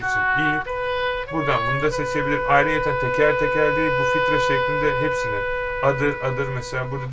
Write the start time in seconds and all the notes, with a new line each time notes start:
0.00 F#4
0.65 B4
1.27 C#5
1.91 B4